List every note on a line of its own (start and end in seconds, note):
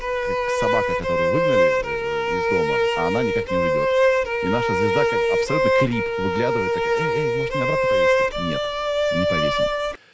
0.00 1.01 B4
1.02 1.82 C5
1.82 3.45 A#4
3.47 4.24 C5
4.24 5.46 A#4
5.46 5.87 C5
5.91 7.49 A#4
7.49 8.30 C5
8.31 9.93 D5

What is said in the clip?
Как собака, которую выгнали э, из дома, а она никак не уйдет. И наша звезда как абсолютно крип выглядывает, такая, эй, эй, может, не обратно повесить? Нет, не повесим.